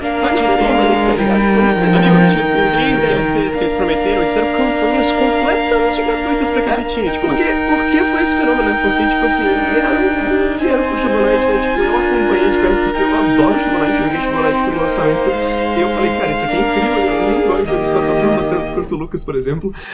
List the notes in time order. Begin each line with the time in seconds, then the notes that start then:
0.00 A#3 D4 A#4 F5
0.59 G#3
1.17 G3 D#4 G5
1.76 F3
2.34 D#3
3.53 A#3 D4 F5
7.04 D#4 G5
9.44 D4
10.58 C4 C5 G#5
11.74 D4 F4 A#4
12.92 D#4 G5
13.50 D4
14.12 C4 C5
14.73 A#3
15.28 G#3 F5
16.46 A#3 D4 A#4
17.09 G#4
17.64 D#3 A#3 G4 D#5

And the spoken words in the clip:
Foi ah, um fenômeno, DLCs. tá ligado? Foi um fenômeno Amigo, tinha três tá DLCs que eles prometeram, eles fizeram campanhas completamente gratuitas pra quem é? já tinha, tipo... Por que, por que foi esse fenômeno, né? Porque, tipo assim, eles ganharam muito dinheiro com o Shovel Knight, né? Tipo, eu acompanhei de perto porque eu adoro Shovel Knight, eu joguei Shovel Knight quando lançamento, e eu falei, cara, isso aqui é incrível, e eu nem gosto de jogo de plataforma tanto quanto o Lucas, por exemplo.